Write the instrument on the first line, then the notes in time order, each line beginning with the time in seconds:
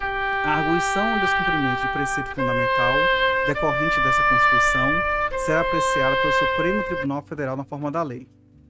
oboe
0.00 G4
2.37 C5
3.54 D5
5.30 C5